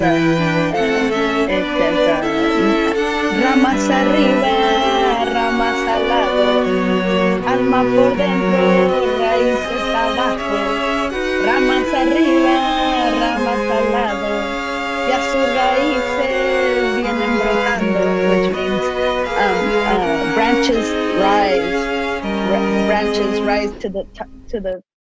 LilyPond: <<
  \new Staff \with { instrumentName = "violin" } { \time 4/4 \tempo 4 = 81 g''4 fis''8 e''8 d''4 e''4 | fis''4 e''2 fis''4 | d''4 cis''4 b'4 cis''4 | dis''2 e''4 fis''4 |
gis''2. f''4~ | f''2 fis''4 f''4 | cis''4 dis''4 f''4 fis''4 | dis''4 f''4 dis''2 | }
  \new Staff \with { instrumentName = "violin" } { \time 4/4 b'4 a'4 b'4 a'4~ | a'4 b'4 a'8 g'8 fis'4~ | fis'2. ais'4 | b'4 dis''4 cis''4 b'4~ |
b'8 cis''8 dis''4 c''4 cis''4~ | cis''2. b'4 | ais'4 b'2 ais'4 | gis'2 ais'4 gis'4 | }
  \new Staff \with { instrumentName = "viola" } { \time 4/4 e'8 d'8 c'8 cis'8 d'4 e'4 | d'8 cis'8 d'4 cis'2~ | cis'8 b4 ais8 b4 fis'4~ | fis'4 gis'2 fis'4 |
e'4 dis'4 gis'2~ | gis'2 fis'4 gis'4 | fis'2 gis'4 cis'4 | dis'4 cis'2 c'4 | }
  \new Staff \with { instrumentName = "cello" } { \time 4/4 e4 a4 b4 cis'4 | d'4 g4 a4 ais4 | b4 fis4 b,4 fis4 | b4 c'4 cis'4 dis'4 |
e'4 c'4 gis4 cis'4~ | cis'4 b4 ais4 gis4 | fis4 b4 ais8 gis8 ais4 | c'4 cis'4 g4 gis4 | }
>>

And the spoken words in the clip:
Uh, uh, it says uh, ramas arriba, ramas al lado, alma por dentro, raíces abajo, ramas arriba, ramas al lado, y a sus raíces vienen brotando, which means um, uh, branches rise branches rise to the t- to the